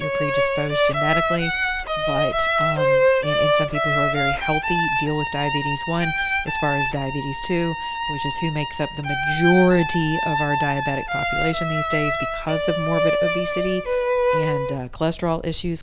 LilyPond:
\new Staff \with { instrumentName = "violin" } { \time 4/4 \tempo 4 = 130 cis''4. d''8 e''4 fis''4 | dis''4 e''4 c''4 d''4 | e''4 f''8 g''8 a''4 ais''4~ | ais''4 g''4 a''4 ais''4~ |
ais''2.~ ais''8 g''8~ | g''4 a''2. | f''4 e''2 d''4~ | d''2 b'2 | }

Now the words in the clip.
you're predisposed genetically, but um, some people who are very healthy deal with diabetes 1 as far as diabetes 2, which is who makes up the majority of our diabetic population these days because of morbid obesity and uh, cholesterol issues,